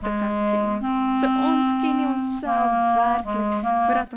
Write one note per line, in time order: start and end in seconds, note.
0.01 0.80 G#3
0.80 2.43 C4
2.44 3.24 A#3
3.24 3.62 G#3
3.62 4.03 A#3